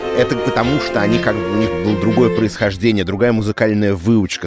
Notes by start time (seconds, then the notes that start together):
0.00 C4 F#4 A4 D#5
0.29 A#3 A#4
0.61 A3 F4 C5 F5
0.95 F3 D#5
1.24 A#3 A#4 C#5
1.89 F3 C5
2.18 A4